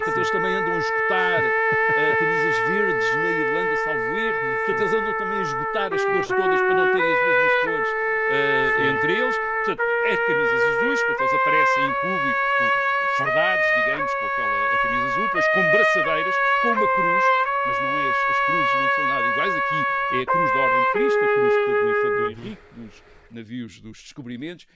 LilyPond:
\new Staff \with { instrumentName = "trumpet" } { \time 4/4 \tempo 4 = 86 a'1~ | a'1~ | a'8 g'8 fis'4 b'4 a'4~ | a'2 ais'2 |
c''4 cis''2 dis''4 | cis''2 dis''4 cis''4 | c''4 cis''2.~ | cis''4 c''4 gis'2 | }